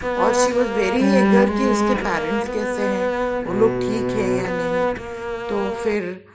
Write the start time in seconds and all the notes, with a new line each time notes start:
0.02 B3
0.51 A#3
1.00 G3
1.47 G#3
2.01 A#3
2.46 B3
3.46 B2
4.46 B3
4.96 A#3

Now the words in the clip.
और शी वॉज़ वेरी एगर कि उसके पेरेंट्स कैसे हैं? वो लोग ठीक हैं या नहीं? तो फिर,